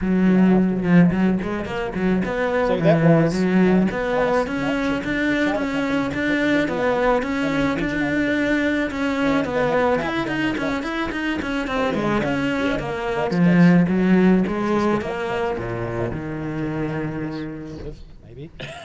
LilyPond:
\new Staff \with { instrumentName = "cello" } { \time 4/4 \tempo 4 = 108 fis4. f8 fis8 gis8 ais8 fis8 | b4 e4 fis4 b4 | cis'4 d'4 cis'4 d'4 | b4 cis'4 d'2 |
cis'4 b4 e'8 dis'8 cis'8 e'8 | dis'8 cis'8 c'8 gis8 cis'4 ais4 | f4 fis4 gis4 ais4 | ais,4 dis2. | }